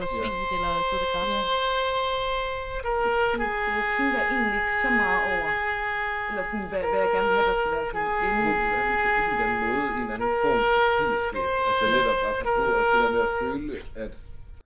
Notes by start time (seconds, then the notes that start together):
0.00 C5
2.83 A#4
3.38 G#4
6.81 A#4
7.93 G#4
10.19 A#4
11.34 C5
12.44 A#4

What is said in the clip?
og svedt, Ja. eller siddet og grædt? Ja. Det, det, det, jeg tænker egentlig ikke så meget over, eller sådan, hvad, hvad jeg gerne vil have, der skal være sådan ende. Håbet er vel på en eller anden måde en eller anden form for fællesskab. Altså Ja. netop apropos, Ja. ja. altså det der med at føle, at,